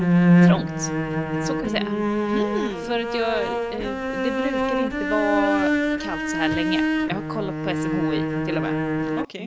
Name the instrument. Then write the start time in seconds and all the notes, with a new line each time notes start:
cello
0.00 F3
0.56 D#3
1.64 G#3
2.70 A#3
3.83 C4
4.90 D4
5.99 D#4
7.09 D#3